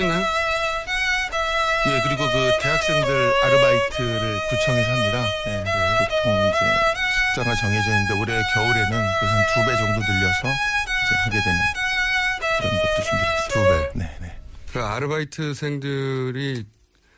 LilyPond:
\new Staff \with { instrumentName = "violin" } { \time 4/4 \tempo 4 = 138 e''2 fis''4 e''4~ | e''4 dis''4 e''8 dis''8 cis''4~ | cis''4 dis''2.~ | dis''4 e''4 dis''4 e''4 |
fis''4 gis''2 fis''4~ | fis''8 e''2~ e''8 fis''4 | gis''4 fis''4 gis''4 fis''4~ | fis''8 e''8 dis''4 e''4 cis''4 | }